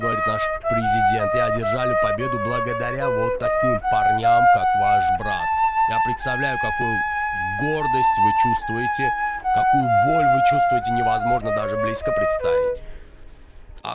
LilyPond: \new Staff \with { instrumentName = "flute" } { \time 4/4 \tempo 4 = 150 dis''4. e''8 fis''4 dis''4 | e''8 dis''4 cis''2 b'8~ | b'8 dis''4 fis''4 f''4 fis''8~ | fis''4 gis''8 a''2 gis''8~ |
gis''2.~ gis''8 a''8~ | a''4. gis''2 fis''8~ | fis''8 f''2~ f''8 fis''4 | f''8 dis''8 cis''4 dis''4 b'4 | }